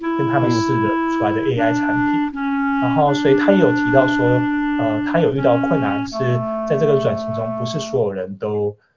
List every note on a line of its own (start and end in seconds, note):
0.00 1.52 E4
1.55 2.31 D4
2.32 3.05 C#4
3.05 5.33 D4
5.33 6.09 C#4
6.10 8.00 A3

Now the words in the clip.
跟他们试的出来的 AI 产品，嗯、然后所以他也有提到说，呃，他有遇到困难是在这个转型中，不是所有人都